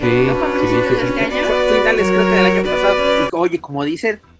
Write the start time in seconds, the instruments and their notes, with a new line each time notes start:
0.00 cello B3, viola D4, violin F#4 B4
0.34 cello C#4
0.68 cello D4
1.01 cello C#4
1.29 cello B3, viola F#4, violin B4 D5
1.96 cello F#3, violin A#4 C#5
2.63 cello B3, violin B4 D5
2.97 cello C#4